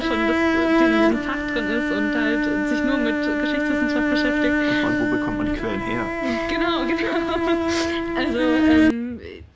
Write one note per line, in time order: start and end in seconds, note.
0.00 1.11 E4
1.12 5.57 D4
5.58 8.36 E4
8.36 8.90 D#4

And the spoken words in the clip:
schon das, in diesem Fach drin ist und halt sich nur mit Geschichtswissenschaft beschäftigt. Und vor allem, wo bekommt man die Quellen her? Genau, genau. Also, ähm,